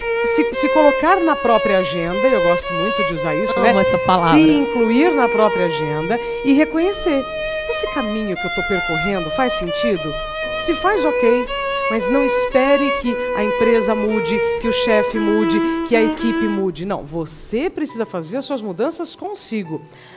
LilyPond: \new Staff \with { instrumentName = "violin" } { \time 4/4 \tempo 4 = 115 ais'4 c''4 cis''2 | c''4 cis''4 c''2 | ais'1~ | ais'4 dis''2. |
f''4. dis''4 d''8 dis''4~ | dis''4 b'4 cis''4 b'4 | cis''4 b'2 ais'4 | b'4 e'4. dis'8 e'4 | }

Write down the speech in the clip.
se, se, colocar na própria agenda, eu gosto muito de usar isso, Amo né? essa palavra. Se incluir na própria agenda e reconhecer. Esse caminho que eu estou percorrendo faz sentido? Se faz, ok. Mas não espere que a empresa mude, que o chefe mude, que a equipe mude. Não, você precisa fazer as suas mudanças consigo.